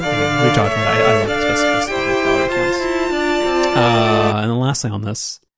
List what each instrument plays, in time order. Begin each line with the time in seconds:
0.00 cello D3, viola A4, violin D5 F5
0.62 cello A3, violin C#5 E5
1.26 cello D4, violin D5 F5
1.86 cello E4, viola G4, violin C5 G5
2.48 cello F4, viola F4, violin A5
2.79 cello E4
3.10 cello D4, violin D5
3.44 cello C4
3.72 cello A#3
4.03 cello A3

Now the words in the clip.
again we've talked about. It. I I love the specificity of their calorie counts. Uh, and the last thing on this,